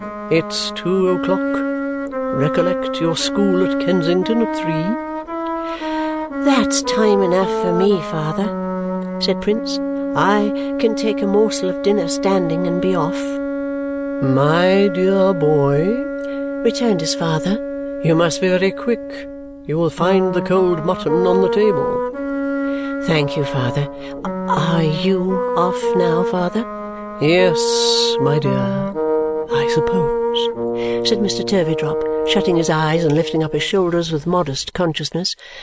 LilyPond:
\new Staff \with { instrumentName = "bassoon" } { \time 4/4 \tempo 4 = 57 gis4 cis'4 c'4 cis'4 | dis'4 e'8 dis'8 cis'8 b8 a8 gis8 | fis4 cis'2.~ | cis'1~ |
cis'2. fis8 gis8 | ais8 b8 cis'4 cis4 fis4 | b8 ais8 gis4 ais4 g8 dis8 | ais4 ais,4 dis2 | }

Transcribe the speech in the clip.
"it's two o'clock. Recollect your school at Kensington at three." "That's time enough for me, father," said Prince. "I can take a morsel of dinner standing and be off." "My dear boy," returned his father, "you must be very quick. You will find the cold mutton on the table." "Thank you, father. Are you off now, father?" "Yes, my dear, I suppose," said Mr. Turveydrop, shutting his eyes and lifting up his shoulders with modest consciousness,